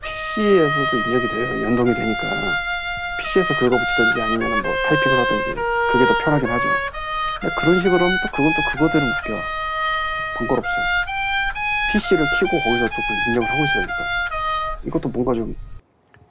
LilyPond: \new Staff \with { instrumentName = "oboe" } { \time 4/4 \tempo 4 = 130 dis''1 | f''2. dis''4 | f''4 dis''8 cis''8 c''2 | ais'2 cis''4 dis''4 |
f''4 fis''4 gis''4 f''4 | dis''2. f''4 | g''4 gis''4 f''4 g''4 | gis''4 g''4 f''4 dis''4 | }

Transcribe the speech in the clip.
PC에서도 입력이 돼요. 연동이 되니까. PC에서 긁어붙이든지 아니면 뭐 타이핑을 하든지 그게 더 편하긴 하죠. 근데 그런 식으로 하면 또 그건 또 그거대로 웃겨. 번거롭죠. PC를 키고 거기서 또그 입력을 하고 있으니까. 이것도 뭔가 좀